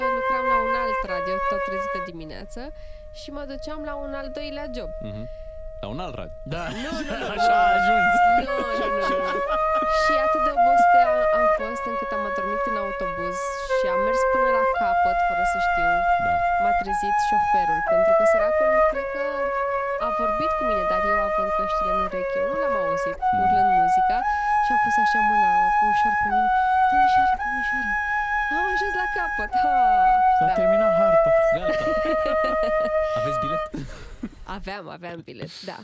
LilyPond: \new Staff \with { instrumentName = "flute" } { \time 4/4 \tempo 4 = 57 c''4 cis''4 dis''2~ | dis''2. f''4 | cis''4 dis''4 f''8 dis''8 cis''4~ | cis''4 c''4 f''2 |
gis''4 e''8 dis''8 cis''4 dis''4~ | dis''4 cis''4 fis''4 gis''4~ | gis''4 fis''4 gis''2 | fis''4 e''4 dis''2 | }